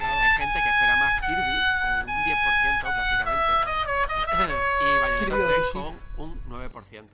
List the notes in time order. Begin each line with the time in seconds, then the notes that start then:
0.00 A5
0.40 G#5
1.21 F#5
2.07 G#5
2.84 F#5
3.25 E5
3.65 D#5
3.86 C#5
4.08 D#5
4.26 E5
4.48 C#5
5.31 B4